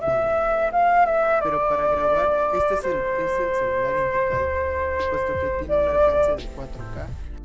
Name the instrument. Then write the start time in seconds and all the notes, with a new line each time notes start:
flute
0.00 E5
0.72 F5
1.06 E5
1.40 D5
2.82 C5
5.68 D5